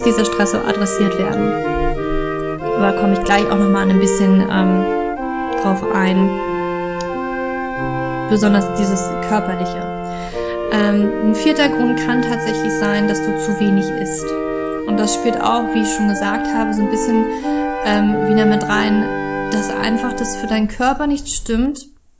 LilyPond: <<
  \new Staff \with { instrumentName = "flute" } { \time 4/4 \tempo 4 = 93 d''4 dis''4 f''4 dis''4 | f''4 d''4 ais'4 f''4 | g''4 a''2 g''4~ | g''4 f''2. |
d''4 dis''4 g''2~ | g''2 dis''4 f''4 | g''2 a''4 g''4 | fis''4 g''2. | }
  \new Staff \with { instrumentName = "viola" } { \time 4/4 ais'1 | c''4 ais'2 a'4 | c''1~ | c''1 |
ais'1~ | ais'1~ | ais'2 a'4 b'4 | a'4 b'2. | }
  \new Staff \with { instrumentName = "clarinet" } { \time 4/4 f'4 g'4 gis'8 f'8 g'4 | f'2 g'4 f'4 | e'4 f'2. | e'4 a'2. |
f'4 dis'2.~ | dis'2 g'4 f'4 | dis'4 d'4 dis'4 d'4~ | d'1 | }
  \new Staff \with { instrumentName = "tuba" } { \time 4/4 ais4 g8 f8 dis8 d8 dis4 | a4 ais4 g4 d'4 | c'8 ais8 a8 g8 f4 c'4 | c4 f2. |
ais8 gis8 g4 dis2~ | dis2 dis'4 d'4 | dis'4 d'4 c'4 d'4 | d4 g2. | }
>>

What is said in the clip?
dieser Stressor adressiert werden. Aber komme ich gleich auch nochmal ein bisschen ähm, drauf ein. Besonders dieses körperliche. Ähm, ein vierter Grund kann tatsächlich sein, dass du zu wenig isst. Und das spielt auch, wie ich schon gesagt habe, so ein bisschen ähm, wieder mit rein, dass einfach das für deinen Körper nicht stimmt,